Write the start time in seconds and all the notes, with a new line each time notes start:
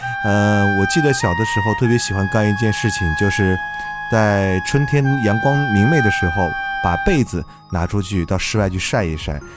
0.00 G5
1.19 A#5
1.82 G#5
5.03 G5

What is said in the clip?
呃，我记得小的时候特别喜欢干一件事情，就是在春天阳光明媚的时候，把被子拿出去到室外去晒一晒。